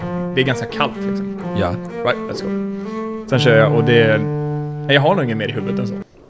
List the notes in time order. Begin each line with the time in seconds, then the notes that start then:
0.00 F3
0.46 A#3
0.72 A3
0.93 G3
1.42 F3
1.89 A#3
2.10 A3
2.38 G3
2.85 A3
3.32 D3
5.57 G3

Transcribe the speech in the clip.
det är ganska kallt liksom. Ja. Right, let's go. Sen kör jag och det, jag har nog inget mer i huvudet än så.